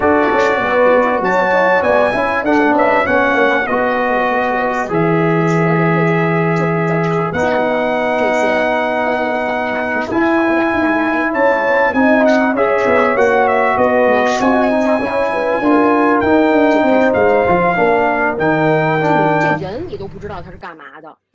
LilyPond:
<<
  \new Staff \with { instrumentName = "trumpet" } { \time 4/4 \tempo 4 = 98 d''2 a''4 gis''4 | fis''8 e''8 fis''4 dis''2 | e''1 | fis''1~ |
fis''8 gis''2 a''4 gis''8 | fis''8 e''4 fis''8 e''8 dis''4 gis''8~ | gis''2~ gis''8 g''4. | f''2 g''2 | }
  \new Staff \with { instrumentName = "horn" } { \time 4/4 a'4 b'4 cis''4 d''8 e''8 | a'8 b'8 cis''4 b'2~ | b'1~ | b'1~ |
b'2~ b'8 cis''4 dis''8~ | dis''8 cis''2 b'4 dis''8~ | dis''8 cis''8 b'8 ais'2 c''8~ | c''4 ais'2. | }
  \new Staff \with { instrumentName = "trombone" } { \time 4/4 fis'2.~ fis'8 e'8 | d'4 cis'4 fis'2 | gis'1 | dis'1~ |
dis'8 e'2. dis'8~ | dis'8 gis'4 fis'2~ fis'8 | dis'8 e'4 f'4 dis'4.~ | dis'8 f'8 d'4 dis'4 d'4 | }
  \new Staff \with { instrumentName = "tuba" } { \time 4/4 d'8 cis'8 b4 fis4 b8 cis'8 | d'8 cis'8 b8 ais8 b2 | e1 | b1~ |
b8 e'4 dis'4 cis'4 c'8~ | c'8 cis'8 b8 ais4 b4 c'8~ | c'8 cis'4 d'4 dis'8 d'8 c'8 | gis8 f8 ais4 dis2 | }
>>